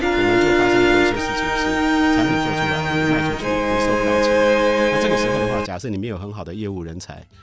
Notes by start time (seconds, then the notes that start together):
0.00 D4 F4 A#4 F5
1.15 D#4 G5
2.28 D#3
3.39 G#3 C5 G#5